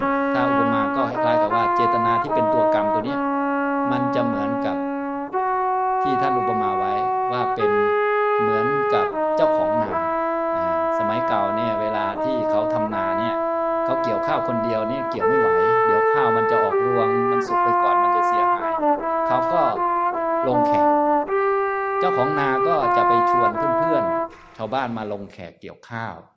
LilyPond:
\new Staff \with { instrumentName = "trombone" } { \time 4/4 \tempo 4 = 79 cis'4. dis'8 f'4 dis'4 | cis'2. fis'4~ | fis'2 gis'2 | dis'4 e'2. |
dis'4 e'2. | a'2 g'4 f'4~ | f'8 e'16 d'16 e'4 f'8 e'8 d'4 | g'2 f'4 e'4 | }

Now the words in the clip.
ถ้าอุปมาก็คล้ายๆกับว่าเจตนาที่เป็นตัวกรรมตัวนี้มันจะเหมือนกับที่ท่านอุปมาไว้ว่าเป็นเหมือนกับเจ้าของนานะสมัยเก่าเนี่ยเวลาที่เขาทำนาเนี่ยเขาเกี่ยวข้าวคนเดียวนี่เกี่ยวไม่ไหวเดี๋ยวข้าวมันจะออกรวง มันสุกไปก่อนมันจะเสียหายเขาก็ลงแขกเจ้าของนาก็จะไปชวนเพื่อนๆชาวบ้านมาลงแขกเกี่ยวข้าว